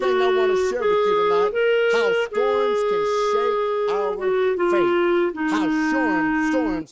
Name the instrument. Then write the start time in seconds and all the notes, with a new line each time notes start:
clarinet
0.00 F#4
0.79 G#4
1.52 A#4
2.31 G#4
4.18 F#4
4.56 F4
5.33 D#4